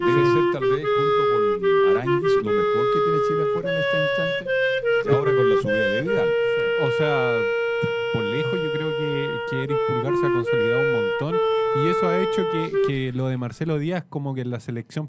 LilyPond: \new Staff \with { instrumentName = "clarinet" } { \time 4/4 \tempo 4 = 149 f'4. g'8 gis'2 | g'4 f'8 g'8 gis'2~ | gis'4 cis''2 c''4 | ais'8 gis'8 g'4 c''4 ais'4~ |
ais'1~ | ais'1 | a'4 f'4 ais'2 | a'2.~ a'8 g'8 | }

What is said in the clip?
Debe Sí. ser tal vez junto con Aranguis lo mejor que tiene Chile afuera en este instante. Y ahora con la subida de Vidal. Sí. O sea, por lejos yo creo que, que Eric Pulgar se ha consolidado un montón y eso ha hecho que, que lo de Marcelo Díaz como que en la selección